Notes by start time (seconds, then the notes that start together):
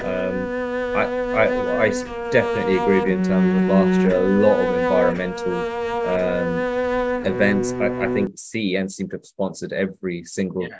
0.00 B3
2.06 A#3
3.07 F#3
4.12 B3
5.16 A#3
6.20 B3
7.25 B2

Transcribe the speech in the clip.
Um, I I I definitely agree with you in terms of last year. A lot of environmental um, events. I, I, think CEN seemed to have sponsored every single yeah.